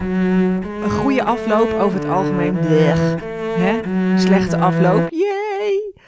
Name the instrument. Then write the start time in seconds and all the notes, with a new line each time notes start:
cello
0.00 F#3
0.63 G#3
1.29 A3
1.92 D3
2.54 E3
3.20 A3
3.84 F#3
4.47 E3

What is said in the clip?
Een goede afloop over het algemeen. Blech. Hè? Slechte afloop. Jee.